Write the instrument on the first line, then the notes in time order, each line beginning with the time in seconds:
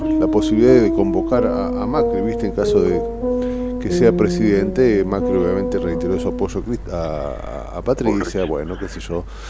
tuba
0.00 D#4
0.66 E4
1.31 B3
1.92 A#3
2.60 G#3
2.90 A#3
3.21 B3
3.88 F3
4.54 F#3
5.18 B3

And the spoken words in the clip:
la posibilidad de convocar a, a Macri, ¿viste? En caso de que sea presidente, Macri obviamente reiteró su apoyo a, a Patricia, bueno, qué sé yo.